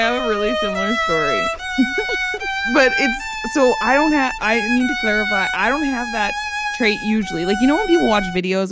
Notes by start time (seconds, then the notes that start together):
0.00 D#5
0.75 E5
1.59 F#5
2.39 G5
3.19 A5
4.41 G#5
4.80 F#5
5.57 G#5
7.22 F#5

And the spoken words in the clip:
have a really similar story, but it's so I don't have. I need to clarify. I don't have that trait usually. Like you know when people watch videos